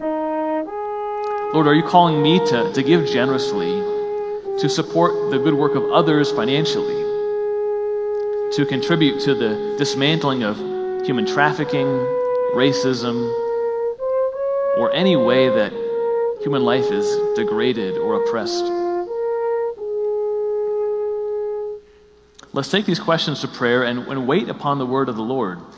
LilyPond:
\new Staff \with { instrumentName = "horn" } { \time 4/4 \tempo 4 = 88 dis'4 gis'2 ais'4 | gis'2~ gis'8 g'8 gis'4~ | gis'1~ | gis'2.~ gis'8 fis'8~ |
fis'4 b'2 ais'4~ | ais'8 c''8 cis''4 c''4 ais'4 | gis'2 ais'4 f'4 | ais'4 gis'2. | }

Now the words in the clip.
Lord, are you calling me to, to give generously, to support the good work of others financially, to contribute to the dismantling of human trafficking, racism, or any way that human life is degraded or oppressed? Let's take these questions to prayer and, and wait upon the word of the Lord.